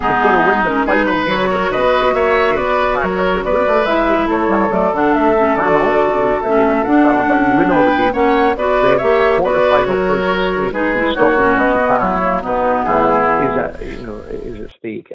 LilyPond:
<<
  \new Staff \with { instrumentName = "flute" } { \time 4/4 \tempo 4 = 140 gis'4. ais'8 b'4 cis''4 | dis''4 e''4 d''4 cis''4 | d''4 e''4 cis''4 d''8 fis''8 | e''4 d''2 e''4 |
fis''2 g''4 fis''4 | d''4 e''4 d''4 cis''4~ | cis''4 b'4 cis''4 dis''4 | cis''4 b'4 gis'2 | }
  \new Staff \with { instrumentName = "oboe" } { \time 4/4 dis'2 gis'8 b'4 ais'8 | b'4 cis''4 b'4 ais'4 | b'2 a'2~ | a'1~ |
a'2 b'4 cis''4 | b'4 cis''4 b'4 ais'4~ | ais'4 gis'4 fis'2 | e'4 dis'4 e'2 | }
  \new Staff \with { instrumentName = "clarinet" } { \time 4/4 b4. cis'8 dis'4 fis'4~ | fis'1~ | fis'4 e'2 a8 d'8~ | d'8 cis'8 fis'2 cis'4 |
d'2. cis'4 | fis'4 g'4 fis'2~ | fis'4 dis'8 e'8 dis'8 cis'4 b8~ | b8 ais8 b2. | }
  \new Staff \with { instrumentName = "bassoon" } { \time 4/4 gis2. fis4 | b4 ais4 b4 fis4 | b8 a8 gis4 a8 g8 fis8 d8 | a4 d2 a4 |
d'4 cis'4 b4 ais4 | b4 ais4 b4 fis4~ | fis4 gis4 ais4 b4 | fis4 b,4 e2 | }
>>